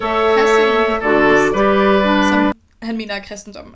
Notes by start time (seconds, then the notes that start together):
0.00 A3 A4 C#5 E5
1.00 D3 F#4 A4 D5
1.52 G3 G4 B4
2.03 D4